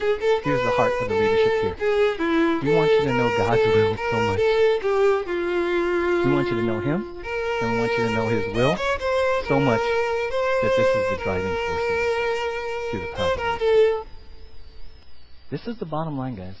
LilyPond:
\new Staff \with { instrumentName = "violin" } { \time 4/4 \tempo 4 = 137 gis'8 a'8 b'4. a'4. | gis'4 e'4 a'4 ais'4 | a'4 ais'4 a'4 g'4 | f'1~ |
f'8 ais'2. dis''8 | cis''8 c''4 ais'2 c''8~ | c''4. ais'2~ ais'8~ | ais'2 c''8 ais'8 a'4 | }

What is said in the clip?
here's the heart of the leadership here. We want you to know God's will so much. We want you to know Him, and we want you to know His will so much that this is the driving force in your life through the power of the Holy Spirit. This is the bottom line, guys.